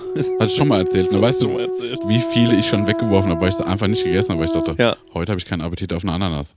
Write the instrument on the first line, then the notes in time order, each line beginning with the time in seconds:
horn
0.00 F#4
1.90 E4
3.83 F#4
4.29 E4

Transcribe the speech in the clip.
Hatte ich schon mal erzählt. Ne? Weißt du erzählt. wie viele ich schon weggeworfen habe, weil ich sie einfach nicht gegessen habe, weil ich dachte, Ja. heute habe ich keinen Appetit auf eine Ananas.